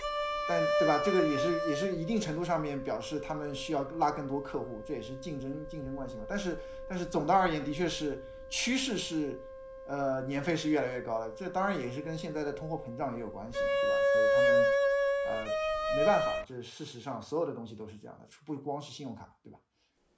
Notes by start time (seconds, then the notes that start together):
0.00 D5
1.91 C5
13.53 C#5
15.45 D#5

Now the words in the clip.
但对吧？这个也是也是一定程度上面表示他们需要拉更多客户，这也是竞争竞争关系嘛。但是但是总的而言，的确是趋势是呃年费是越来越高了。这当然也是跟现在的通货膨胀也有关系嘛，对吧？所以他们呃没办法，这事实上所有的东西都是这样的，不光是信用卡，对吧？